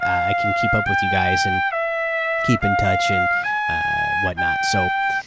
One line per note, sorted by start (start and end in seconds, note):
0.00 0.85 F5
0.85 1.72 G5
1.72 2.58 E5
2.61 3.43 F5
3.43 4.30 G#5
4.36 5.22 G5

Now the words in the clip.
I can keep up with you guys and keep in touch and whatnot. So,